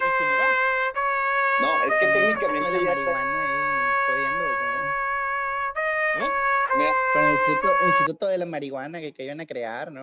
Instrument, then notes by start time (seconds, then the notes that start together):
trumpet
0.00 C5
0.94 C#5
1.88 D#5
2.35 C#5
5.75 D#5
6.20 C#5
6.69 C5
7.61 C#5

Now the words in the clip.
en general? No, es que técnicamente... La marihuana ahí jodiendo, como... ¿Eh? Con el instituto, de la Marihuana que, que iban a crear, ¿no?